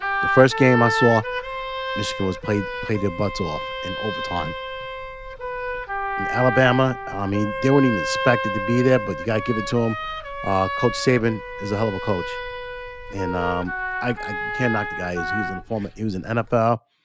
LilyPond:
\new Staff \with { instrumentName = "oboe" } { \time 4/4 \tempo 4 = 123 g'4 a'4. b'8 c''4~ | c''4 b'4 c''2~ | c''2. b'4 | g'2. c''4~ |
c''2. cis''4 | dis''4 cis''2 b'4~ | b'2. ais'4 | fis'4 gis'2 fis'4 | }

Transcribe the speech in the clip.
the first game I saw, Michigan was played played their butts off in overtime. In Alabama, I mean, they weren't even expected to be there, but you gotta give it to them. Uh, coach Saban is a hell of a coach, and um, I, I you can't knock the guy. He was in former, he was in NFL.